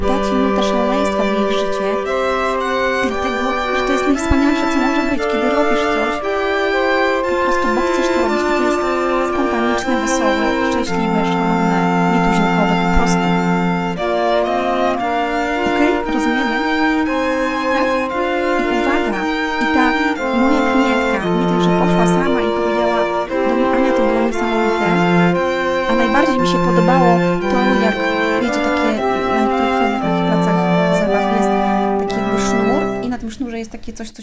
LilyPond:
<<
  \new Staff \with { instrumentName = "violin" } { \time 4/4 \tempo 4 = 58 d''2 e''8 fis''8 g''4 | a''4 f''4 g''4 a''4~ | a''4 g''4. f''4.~ | f''4. d''8 dis''8 f''4 g''8~ |
g''8 gis''4 f''4 g''4 f''8~ | f''8 dis''4 d''4 c''4 f''8~ | f''8 g''4 a''4 g''4 f''8 | e''8 f''8 d''2 e''4 | }
  \new Staff \with { instrumentName = "saxophone" } { \time 4/4 b'2 c''4 d''4 | e''4 d''4. c''4. | d''4. c''8 ais'8 a'4.~ | a'4. f'4 ais'4.~ |
ais'8 c''4. ais'4. c''8~ | c''8 a'4 ais'4 g'4 a'8~ | a'8 c''2 b'8 c''8 d''8 | g'4 a'4 g'2 | }
  \new Staff \with { instrumentName = "clarinet" } { \time 4/4 g'2.~ g'8 fis'8 | e'4 a'4 g'4 f'4~ | f'4. e'4 c'4.~ | c'4. ais4. f'8 dis'8~ |
dis'4. f'4 dis'8. d'16 c'8~ | c'8 f'2 e'4 f'8~ | f'4 e'8 f'4. e'8 d'8 | c'4. b16 a16 b4 g4 | }
  \new Staff \with { instrumentName = "cello" } { \time 4/4 g2 c'4 b4 | cis'4 d'4 e'4 f'8 e'8 | d'8 c'8 ais8 c'4 f4.~ | f4. ais8 c'8 d'4 dis'8~ |
dis'8 c'4 d'4 dis'4 a8~ | a8 f4 ais4 c'8 ais8 a8 | f8 c'4 f4 g8 a8 b8 | c'4 f4 g4 c4 | }
>>